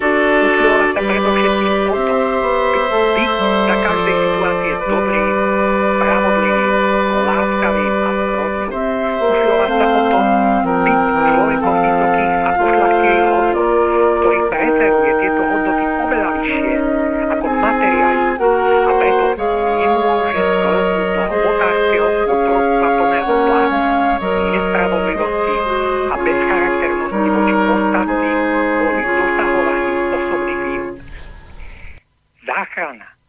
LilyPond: <<
  \new Staff \with { instrumentName = "flute" } { \time 4/4 \tempo 4 = 62 d''2 e''2 | d''1~ | d''4 e''4 f''4 g''4 | f''2 d''4 g''4~ |
g''4 dis''4 gis''4 fis''4 | f''4 dis''2 f''4 | fis''8 f''8 dis''2 cis''4~ | cis''4 c''4 cis''2 | }
  \new Staff \with { instrumentName = "oboe" } { \time 4/4 a'4 b'4 c''2~ | c''4 b'2.~ | b'4 c''2 ais'4 | a'4 c''4 ais'2~ |
ais'2 gis'4 ais'8 c''8 | cis''2 c''4 cis''4~ | cis''2 c''4 gis'4 | ais'4 gis'2. | }
  \new Staff \with { instrumentName = "clarinet" } { \time 4/4 fis'4 g'2 a'4~ | a'4 g'2.~ | g'2 c'2~ | c'4 f'2 dis'4~ |
dis'2~ dis'8 f'8 fis'4 | gis'4 ais'4 gis'2 | cis'4 ais'4 gis'8 fis'8 f'4 | dis'2 f'2 | }
  \new Staff \with { instrumentName = "bassoon" } { \time 4/4 d'4 g4 c'8 b8 a8 g8 | f4 g2.~ | g4 c'8 ais8 a8 g8 f8 e8 | f4 a4 ais4 dis4 |
dis'4 cis'4 c'4 ais4 | gis4 fis4 gis4 cis'4 | ais8 gis8 fis4 gis4 cis4 | g4 gis4 cis2 | }
>>